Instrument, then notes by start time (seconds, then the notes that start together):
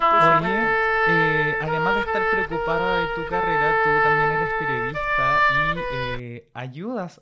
oboe
0.00 E4
0.43 A4
1.66 A#4
2.06 A4
2.50 A#4
3.31 A4
4.94 D5
5.75 B4